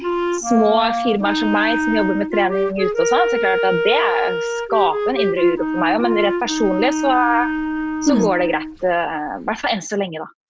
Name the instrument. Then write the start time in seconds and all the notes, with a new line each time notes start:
clarinet
0.00 F4
0.41 A#3
1.20 D#4
2.29 F4
2.48 G4
2.76 G#4
2.93 A#4
4.69 G4
4.90 G#4
5.13 G4
5.35 F4
5.56 D#4
5.98 F4
6.43 D#4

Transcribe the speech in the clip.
små firmaer som meg som jobber med trening ute og sånn, så klart at det skaper en indre uro for meg. Men rent personlig så, så mm. går det greit. Eh, I hvert fall enn så lenge, da.